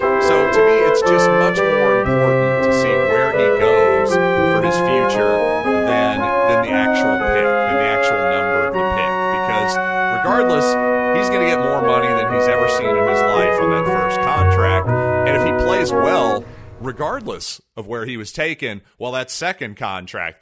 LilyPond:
<<
  \new Staff \with { instrumentName = "trumpet" } { \time 4/4 \tempo 4 = 117 c''2 d''2 | e''1 | g''4 gis''2.~ | gis''4 fis''4. f''4.~ |
f''4 ais''2 fis''4 | dis''2. cis''4 | dis''4 e''4 dis''8 cis''4.~ | cis''4 b'2 cis''4 | }
  \new Staff \with { instrumentName = "horn" } { \time 4/4 g'4 a'8 b'8 c''4 b'4 | c''2~ c''8 d''8 c''4~ | c''2. dis''4 | cis''4 dis''8 cis''8 c''4 cis''4~ |
cis''1 | b'2. cis''4 | b'1 | ais'4 fis'2. | }
  \new Staff \with { instrumentName = "trombone" } { \time 4/4 e'2 a'4 g'4~ | g'2 a'8 b'8 a'4 | g'4 f'4 dis'4 gis'8 fis'8 | f'4 dis'4 gis'2~ |
gis'4 fis'2.~ | fis'1~ | fis'4 e'8 fis'8 gis'4 fis'4~ | fis'8 e'8 dis'2 cis'4 | }
  \new Staff \with { instrumentName = "tuba" } { \time 4/4 c'8 b8 a4 f4 g4 | c4 c'8 b8 a8 gis8 a8 g8 | f8 e8 f8 g8 gis8 ais8 c'4 | cis'4 c'4 gis4 cis'4~ |
cis'4 fis2. | b2. ais4 | b8 ais8 gis4 fis8 e8 fis4 | fis,4 b,4 b4 ais4 | }
>>